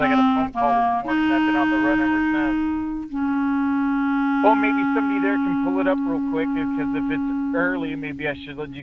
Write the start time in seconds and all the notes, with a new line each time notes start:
0.00 C4
0.54 A#3
1.04 D#4
3.08 C#4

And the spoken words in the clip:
I got a phone call this morning. And I've been on the run ever since. Well, maybe somebody there can pull it up real quick because if it's early, maybe I should let you